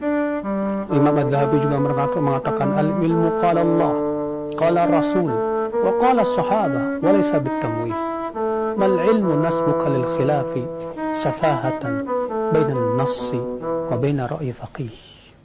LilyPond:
\new Staff \with { instrumentName = "bassoon" } { \time 4/4 \tempo 4 = 137 d'4 g4 d4 a4 | b4. a8 g4 a4 | d2. d'4 | a4 ais4 b4 cis'4 |
d'4 dis'4 e'4 a4 | b4 e2.~ | e4 dis'4 e'8 dis'8 cis'8 b8 | a4 b4 b,4 e4 | }